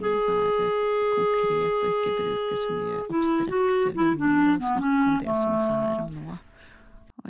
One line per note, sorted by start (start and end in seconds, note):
0.00 3.09 G#4
3.09 3.48 E4
3.48 3.90 F#4
3.94 4.16 E4
4.16 4.58 D4
4.58 4.78 B3
4.78 5.21 C#4
5.22 6.08 A3